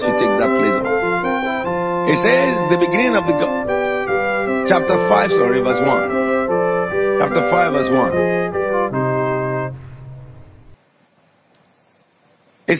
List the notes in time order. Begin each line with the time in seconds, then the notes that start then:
0.00 B3 D4 G4 D5
0.41 C4 E5
0.79 A3 A4 F5
1.01 F3 F4
1.21 C4 A#4 G5
1.41 E4 C5
1.64 F3 F4 A5
2.85 F4
3.02 E4
3.24 D4 D5
3.44 C4
3.65 B3 G4 G5
4.06 G3 B4 F5
4.46 C4 C5 E5
4.64 D5
4.87 F3 A4
5.27 G3 G4 B4
5.66 B3 D5 F5
6.09 C4 C5 E5
6.47 F3 A4 D5
6.89 G3 G4 B4
7.29 B3 D5 F5
7.68 C4 C5 D#5
7.92 D5
8.10 F3 G#4 D#5
8.52 G3 G4 B4 D5
8.72 F4
8.90 C3 D#4 G4 C5